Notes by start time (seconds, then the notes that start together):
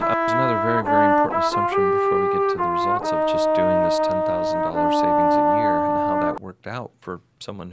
0.00 E4
0.86 D4
1.31 E4
1.51 F4
1.71 G4
2.58 F4
3.02 D#4
4.73 D4